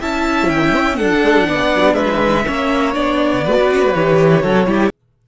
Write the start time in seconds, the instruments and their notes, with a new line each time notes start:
0.00 cello C#4, viola E4, violin E5 A5
0.48 violin G5
0.95 viola D4, cello D4, violin A4 F#5
1.47 cello B3, violin D5
1.93 cello G#3, violin B4 E5
2.45 cello A#3, viola C#4, violin C#5
2.93 cello B3, viola D4, violin D5
3.44 viola F#4, violin B4
3.93 cello E3, viola G4, violin C#5
4.42 cello F#3, viola F#4, violin A4
4.66 cello G3, viola E4, violin G4